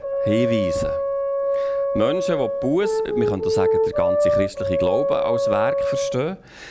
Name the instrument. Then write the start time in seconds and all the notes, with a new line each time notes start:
horn
0.00 C#5
2.81 A4
3.07 G#4
3.38 A4
3.92 D5
4.54 C#5